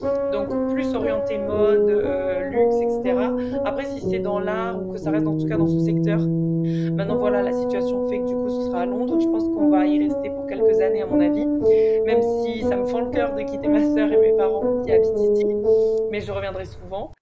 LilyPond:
\new Staff \with { instrumentName = "tuba" } { \time 4/4 \tempo 4 = 119 cis'4 c'4 cis'4 gis4 | cis'4 ais4 b4 cis'4 | fis2 dis4 e4~ | e2 b2~ |
b2 e'4 d'4 | cis'4 a4 d'4 a4 | ais4 b4 cis'4 d'4 | a4 b8 a8 gis4 a4 | }